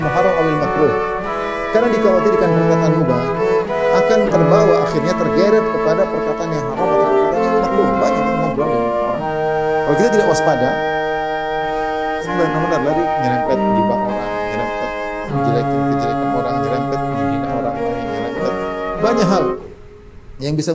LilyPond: <<
  \new Staff \with { instrumentName = "flute" } { \time 4/4 \tempo 4 = 98 d''2. cis''4 | b'2 e''4 d''4 | cis''2. d''8 e''8 | f''2 d''4 g''4~ |
g''1 | gis''4 g''4 ais''4 gis''4~ | gis''4 f''2.~ | f''2 dis''2 | }
  \new Staff \with { instrumentName = "viola" } { \time 4/4 b'4 a'4 b'4. a'8~ | a'4 gis'8 a'8 b'4 gis'4 | a'2. g'4 | a'8 ais'8 c''4 ais'2~ |
ais'1~ | ais'2. c''4~ | c''4 gis'2.~ | gis'4 ais'2 gis'8 fis'8 | }
  \new Staff \with { instrumentName = "trombone" } { \time 4/4 fis'2 e'2~ | e'2 b4 e'4~ | e'2. d'4 | c'2 f'4 dis'4~ |
dis'1 | f'4 dis'2.~ | dis'4 cis'2.~ | cis'2. c'4 | }
  \new Staff \with { instrumentName = "double bass" } { \time 4/4 b4 fis4 gis4 a4 | e4. fis8 gis4 e4 | a2. ais4 | a8 g8 a4 ais4 dis4~ |
dis2. dis'4 | d'4 dis'4 g4 gis4~ | gis4 cis2. | cis'8 c'8 ais8 gis8 fis4 gis4 | }
>>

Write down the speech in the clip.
muharram awil makruh. Karena dikhawatirkan perkataan mubah akan terbawa akhirnya tergeret kepada perkataan yang haram atau perkataan yang makruh. Banyak kita ngobrol dengan orang. Kalau kita tidak waspada, ini nama lari nyerempet gibah orang, nyerempet jelekin kejelekan orang, nyerempet menghina orang lain, nyerempet banyak hal yang bisa